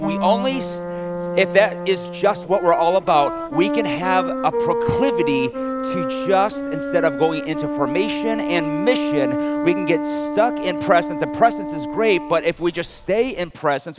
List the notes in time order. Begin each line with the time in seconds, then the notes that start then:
0.00 G3
0.47 F3
2.49 F4
3.05 E4
3.50 D4
4.00 C4
4.50 A#3
5.51 C4
6.49 C#4
7.51 D4